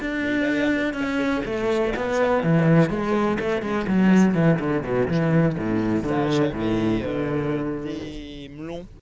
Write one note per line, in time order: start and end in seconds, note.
0.00 0.93 D4
0.93 1.42 C#4
1.45 1.93 A3
1.96 2.43 B3
2.43 2.89 E3
2.89 3.38 G#3
3.39 3.61 A3
3.61 3.86 G#3
3.87 4.34 F#3
4.34 4.58 E3
4.59 4.83 D3
4.83 5.07 B2
5.07 5.56 E3
5.57 6.03 A2
6.03 6.51 D3
6.52 7.01 A2
7.03 8.00 D3